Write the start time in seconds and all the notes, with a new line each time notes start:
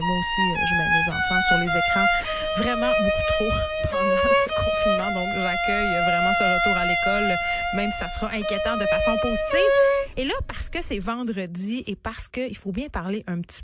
0.00 A#5
0.54 G#5
1.11 F#5
1.66 F5
2.24 D#5
3.92 C#5
4.49 D#5
5.02 F5
8.41 D#5
9.49 C#5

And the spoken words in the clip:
Moi aussi, euh, je mets mes enfants sur les écrans vraiment beaucoup trop pendant ce confinement. Donc, j'accueille vraiment ce retour à l'école, même si ça sera inquiétant de façon positive. Et là, parce que c'est vendredi et parce que il faut bien parler un petit